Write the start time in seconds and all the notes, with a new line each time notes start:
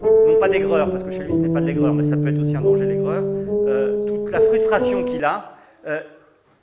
0.02 A3
0.44 G3
0.85 F#3
1.29 E3
1.72 D3
2.61 G3
3.46 G#3
4.34 A3
4.78 B3